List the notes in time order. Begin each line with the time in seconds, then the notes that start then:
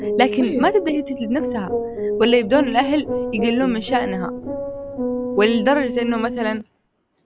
0.00 G#3
0.55 C#4
1.38 B3
1.68 A#3
1.95 G#3
2.22 A#3
2.51 C4
2.77 C#4
3.07 B3
3.37 A#3
3.60 F#3
3.87 B3
4.45 C#4
4.97 B3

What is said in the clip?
لكن طيب. ما تبدأ هي تجلد نفسها ولا يبدون الأهل يقلون من شأنها. ولدرجة إنه مثلا